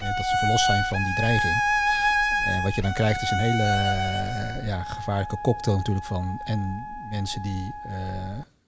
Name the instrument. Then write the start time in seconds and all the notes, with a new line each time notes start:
violin
0.00 F#5
0.93 G#5
2.83 F#5
4.70 G#5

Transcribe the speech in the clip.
Dat ze verlost zijn van die dreiging. En wat je dan krijgt is een hele uh, ja, gevaarlijke cocktail natuurlijk van en mensen die uh,